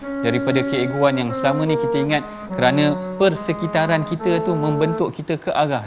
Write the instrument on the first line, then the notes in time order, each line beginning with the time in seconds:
bassoon
0.00 C#4
1.27 C4
1.65 A#3
2.07 G#3
2.48 F#3
3.33 G#3
4.18 A3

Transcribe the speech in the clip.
Daripada keegoan yang selama ni kita ingat kerana persekitaran kita tu membentuk kita ke arah